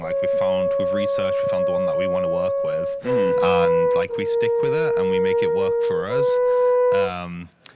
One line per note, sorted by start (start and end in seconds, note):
0.00 3.04 C#5
3.04 4.06 B4
4.09 6.07 A#4
6.07 7.09 B4